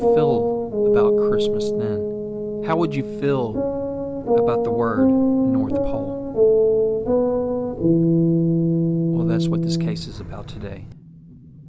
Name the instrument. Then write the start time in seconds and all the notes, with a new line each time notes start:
tuba
0.00 A#3
0.71 G#3
3.54 C#4
4.26 A#3
4.95 C4
5.70 C#4
6.34 A3
7.06 B3
7.80 E3